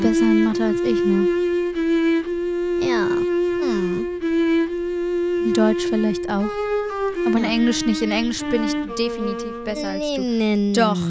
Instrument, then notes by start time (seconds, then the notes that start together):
viola
0.00 E4
0.51 F4
1.74 E4
2.24 F4
4.21 E4
4.67 F4
6.40 G#4
6.89 G4
7.15 F4
7.37 D#4
8.39 D4
8.87 A#3